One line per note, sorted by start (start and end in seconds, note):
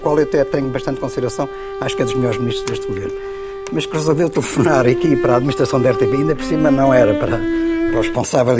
0.00 4.54 G4
4.54 5.45 F4
5.45 6.36 G4
6.36 6.81 C4
6.83 7.26 D4
7.26 8.17 E4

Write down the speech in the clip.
qual eu até tenho bastante consideração, acho que é dos melhores ministros deste governo, mas que resolveu telefonar aqui para a administração da RTP, ainda por cima não era para, o responsável